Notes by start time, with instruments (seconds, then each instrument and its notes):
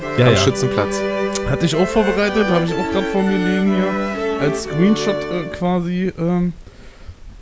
0.00 cello D3, viola G4, violin C5 E5
0.27 cello C3
0.47 cello G3, violin B4 D5
1.71 cello A3, violin C5 E5
1.94 viola A4, violin F#5
2.19 cello B3, viola G4, violin D5 G5
2.45 viola F4
2.66 cello C#4, viola E4, violin A4 A5
2.92 violin G5
3.17 viola D4, cello D4, violin F#5
3.66 cello G3, violin B4 E5
4.11 cello A3, viola C#4, violin A4
4.39 violin G4
4.63 cello D3, viola A3, violin F#4 D5